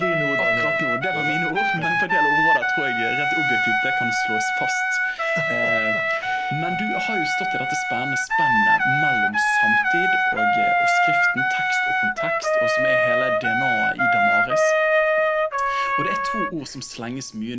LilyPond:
\new Staff \with { instrumentName = "trumpet" } { \time 4/4 \tempo 4 = 116 e''2 fis''4 g''8 gis''8 | a''4 fis''2.~ | fis''2 e''2 | fis''1 |
a''4 fis''4 gis''4 fis''4 | f''2 fis''4. e''8 | dis''2 fis''4 f''4 | dis''2 cis''2 | }